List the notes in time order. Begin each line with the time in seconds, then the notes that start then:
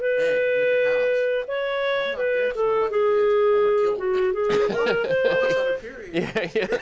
0.00 B4
1.47 C#5
2.17 B4
2.54 A4
2.90 G#4
3.97 F#4
4.32 G#4
4.71 A#4
5.06 C5